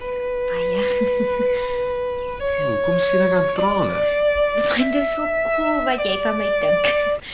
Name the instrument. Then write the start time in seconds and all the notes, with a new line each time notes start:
violin
0.00 B4
2.39 C#5
3.56 D5
4.78 E5
5.97 D5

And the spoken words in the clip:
Baie. Hoe kom sien ek aan trane? Want dit is so cool wat jy van my dink.